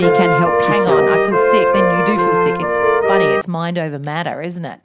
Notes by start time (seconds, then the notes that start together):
0.00 A3 F4 C5 F5
0.44 A#3 A#4 D5
0.86 G3 G4 D#5
1.30 A3 F4 C5
1.72 A#3 D5
1.94 A#4
2.15 F3 A4 C5
2.58 A#3 A#4 D5
2.81 A3
3.01 G3 G4 D#5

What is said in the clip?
So you of, can help Hang yourself. on, I feel sick. Then you do feel sick. It's funny. It's mind over matter, isn't it?